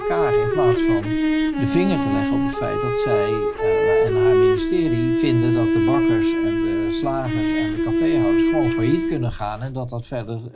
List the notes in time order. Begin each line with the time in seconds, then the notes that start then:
0.00 G#4
0.51 F#4
0.76 E4
1.04 D#4
1.53 C#4
2.53 G#4
3.58 A4
4.08 F#4
4.57 E4
7.25 D#4
7.76 E4